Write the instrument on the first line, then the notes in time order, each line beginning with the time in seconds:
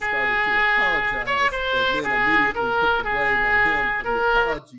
oboe
0.00 G#4
1.26 C#5
1.51 C5
2.03 G#4
2.54 A#4
3.04 G#4
4.04 A#4